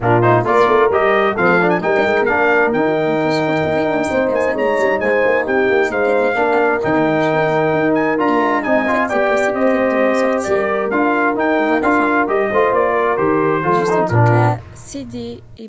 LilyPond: <<
  \new Staff \with { instrumentName = "trumpet" } { \time 4/4 \tempo 4 = 132 ais'8 c''8 d''4 dis''4 f''8. gis''16 | g''4 f''4 g''2~ | g''4. gis''8 ais''4 gis''4 | g''4 f''2 g''4~ |
g''4. gis''8 ais''4 gis''4 | g''4 dis''2 d''4 | f''4 g''4 f''4 dis''4 | d''4 c''2 ais'4 | }
  \new Staff \with { instrumentName = "horn" } { \time 4/4 f'4 ais'2 a'4 | ais'1~ | ais'4 c''4 cis''4 c''4 | g'4 c''4 ais'2~ |
ais'2. dis''4 | d''4 c''2 ais'4~ | ais'2.~ ais'8 c''8~ | c''8 ais'4. a'4 f'4 | }
  \new Staff \with { instrumentName = "trombone" } { \time 4/4 d'8 dis'8 f'4 g'4 c'8 d'8 | dis'4 d'4 dis'2~ | dis'1~ | dis'2 d'4 dis'4~ |
dis'2 f'4 dis'8 f'8 | g'1 | f'4 dis'4 f'4 g'8 f'8~ | f'4 g'4 f'8 dis'8 d'4 | }
  \new Staff \with { instrumentName = "tuba" } { \time 4/4 ais,4 ais8 a8 g4 f4 | g8 gis8 ais4 dis2 | dis'8 d'8 c'8 ais8 gis8 g8 gis8 ais8 | c'8 ais8 gis4 ais4 dis4~ |
dis4 dis'4 d'4 c'4 | b4 c'2 g4 | d'4 dis'4 d'4 g8 a8 | ais4 dis4 f4 ais,4 | }
>>